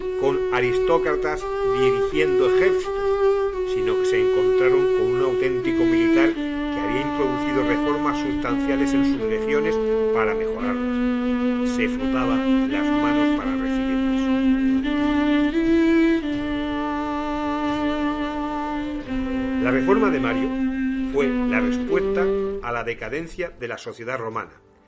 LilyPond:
\new Staff \with { instrumentName = "viola" } { \time 4/4 \tempo 4 = 85 fis'2 g'4 fis'4 | g'4 fis'2. | e'4 d'2. | cis'4 a2 b4~ |
b4 c'4 d'4 c'4~ | c'4 d'4 e'4 d'4~ | d'2. c'4~ | c'2 b4 g4 | }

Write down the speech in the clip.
con aristócratas dirigiendo ejércitos, sino que se encontraron con un auténtico militar que había introducido reformas sustanciales en sus legiones para mejorarlas. Se frotaba las manos para recibirles. La reforma de Mario fue la respuesta a la decadencia de la sociedad romana,